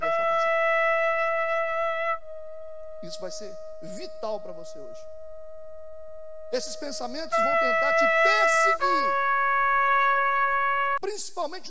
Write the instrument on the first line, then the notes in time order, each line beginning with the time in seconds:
trumpet
0.01 E5
2.20 D#5
7.31 E5
8.80 C#5